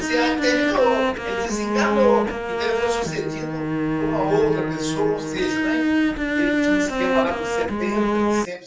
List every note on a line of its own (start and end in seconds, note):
0.00 0.38 D#4
0.38 0.76 D4
0.77 1.16 C4
1.17 1.48 A#3
1.48 2.25 G#3
2.30 3.06 A#3
3.06 5.36 D#3
5.38 6.15 D#4
6.16 6.89 D4
6.89 7.27 C4
7.29 7.68 A#3
7.69 8.45 G#3